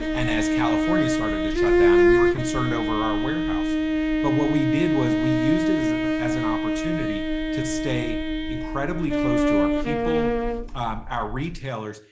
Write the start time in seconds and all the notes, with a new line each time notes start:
0.00 D#4
1.55 F4
2.37 D#4
9.09 D4
9.84 A#3